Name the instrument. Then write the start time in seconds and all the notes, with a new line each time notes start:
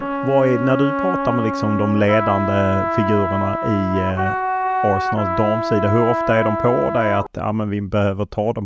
trombone
0.00 C#4
2.07 E4
4.17 F#4
5.16 E4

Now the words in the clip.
vad är, när du pratar med liksom de ledande figurerna i eh, Arsenals damsida, hur ofta är de på dig att ja, men vi behöver ta de